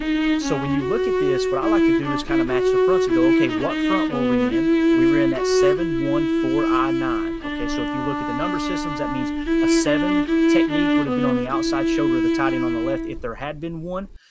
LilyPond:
\new Staff \with { instrumentName = "viola" } { \time 4/4 \tempo 4 = 146 dis'4 cis'4 fis'2 | e'4 d'8 e'8 fis'4. e'8~ | e'8 dis'16 cis'16 dis'4 b4 e'4~ | e'4 fis'4 e'2~ |
e'2 d'2~ | d'2. e'4 | d'4 e'4 d'4 b4 | e'1 | }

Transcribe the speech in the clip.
so when you look at this, what I like to do is kind of match the fronts and go, okay, what front were we in? We were in that 714 I 9. Okay. So if you look at the number systems, that means a seven technique would have been on the outside shoulder of the tight end on the left if there had been one.